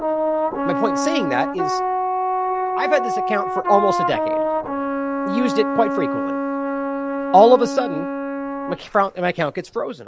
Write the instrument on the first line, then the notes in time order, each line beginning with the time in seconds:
trombone
0.00 D#4
0.55 C#4
1.57 F#4
3.64 F4
4.12 D#4
4.66 C#4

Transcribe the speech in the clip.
My point in saying that is, I've had this account for almost a decade, used it quite frequently. All of a sudden, my, my account gets frozen.